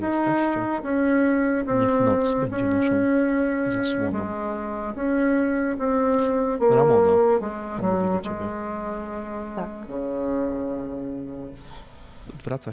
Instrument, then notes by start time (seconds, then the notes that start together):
bassoon
0.00 D#4
0.83 C#4
1.66 C4
2.50 C#4
4.12 G#3
4.94 C#4
5.78 C4
6.59 A#3
7.40 G#3
7.80 F#3
8.23 G#3
9.87 C#3